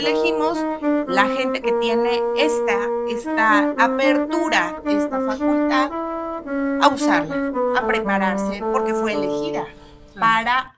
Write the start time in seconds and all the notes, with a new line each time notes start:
0.00 D#3
0.52 D#4
0.81 D4
1.06 C4
1.62 A#3
3.24 D#4
3.48 D4
3.75 C4
4.01 D4
4.27 D#4
4.84 D4
5.10 C4
5.38 D4
5.89 E4
6.44 C#4
6.98 D4
7.28 C#4
7.52 B3
7.79 A3
8.03 G3
8.59 A3
9.10 D3